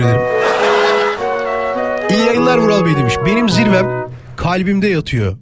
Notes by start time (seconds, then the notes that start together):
0.00 B3 F#4 B4 D#5
0.29 A3
0.57 G#3 G#4 E5
1.16 A#3 F#4 C#5 F#5
1.45 E5
1.73 B3 D#5
2.01 G#4 B4
2.18 A4
2.33 E3 G#4 C#5
2.90 F#3 F#4 A#4
3.21 E4
3.49 B2 D#4 F#4 B4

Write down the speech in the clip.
ederim. İyi yayınlar Vural Bey demiş. Benim zirvem kalbimde yatıyor